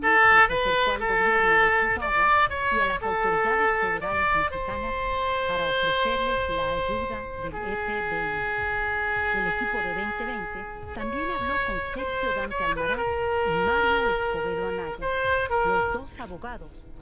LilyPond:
\new Staff \with { instrumentName = "oboe" } { \time 4/4 \tempo 4 = 120 a'4 b'4 a'2 | d''4 cis''4 a'2 | d''4 c''2.~ | c''2. gis'4~ |
gis'1~ | gis'2 cis''2 | c''4 cis''8 b'8 ais'2~ | ais'2 c''4 ais'4 | }